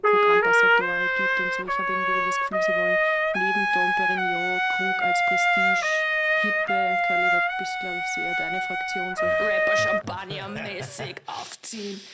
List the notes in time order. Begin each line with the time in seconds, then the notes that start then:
0.03 G#4
0.42 A#4
0.80 C5
1.67 C#5
2.52 D#5
3.34 G#5
4.17 F#5
5.01 F5
5.82 D#5
6.67 F5
7.48 F#5
9.17 D#5